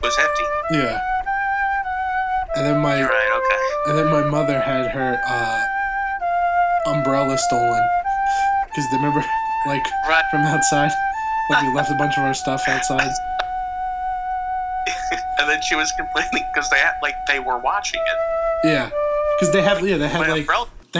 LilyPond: \new Staff \with { instrumentName = "flute" } { \time 4/4 \tempo 4 = 97 d''4 e''8 fis''8 g''4 fis''4 | e''4 c''4 d''4 e''4 | g''2 f''4 e''4 | f''4 g''4 a''2 |
g''2 a''4 g''4 | fis''1~ | fis''1~ | fis''4 e''4. d''4. | }